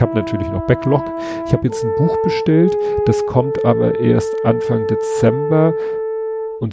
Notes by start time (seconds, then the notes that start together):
0.00 E4
1.69 A4
2.48 G#4
3.33 A4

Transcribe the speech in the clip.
habe natürlich noch Backlog. Ich habe jetzt ein Buch bestellt, das kommt aber erst Anfang Dezember und